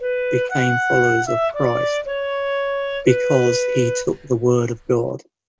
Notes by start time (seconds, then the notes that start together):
0.00 B4
0.49 F#5
1.26 E5
1.53 D5
2.05 C#5
3.05 B4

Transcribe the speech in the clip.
became followers of Christ because he took the word of God